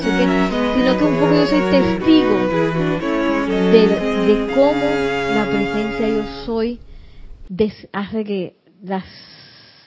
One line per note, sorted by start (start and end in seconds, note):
0.00 0.49 F#3
0.00 0.50 C#4
0.00 0.51 A#4
0.00 0.26 F#5
0.26 0.50 E5
0.49 0.74 G#3
0.49 0.74 B3
0.49 1.21 B4
0.49 0.99 D#5
0.75 1.00 F#3
0.75 0.98 D#4
0.98 1.47 E3
0.98 1.48 G#4
0.98 1.99 C#5
1.21 1.33 A#4
1.36 1.49 G#4
1.47 1.97 F#3
1.47 1.77 F#4
1.47 2.00 A#4
1.80 2.00 E4
1.99 2.49 B2
1.99 2.48 D#4
1.99 2.49 F#4
1.99 3.00 B4
2.48 2.99 E3
2.48 2.73 E4
2.48 2.74 G#4
2.74 3.01 D4
2.74 2.99 F#4
3.00 3.25 A3
3.00 3.98 C#4
3.00 3.46 E4
3.00 3.49 C#5
3.26 3.47 G#3
3.46 3.97 F#3
3.46 3.96 A4
3.46 4.47 D#5
3.98 4.48 G#3
3.98 4.48 C4
3.98 6.46 G#4
4.47 6.48 C#3
4.47 6.46 C#4
4.47 6.45 F5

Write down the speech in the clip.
sé qué, sino que un poco yo soy testigo de, de cómo la presencia yo soy hace que las